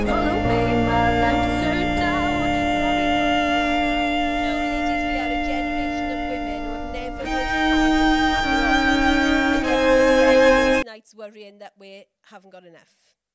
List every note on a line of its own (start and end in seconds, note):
0.00 7.24 A#3
0.00 7.23 D4
0.00 9.60 A#4
0.00 7.24 F5
7.23 10.83 D#4
7.23 8.43 D#4
7.23 9.64 G5
8.43 9.62 C#4
9.62 10.83 C4
9.62 10.83 C5
9.62 10.83 G#5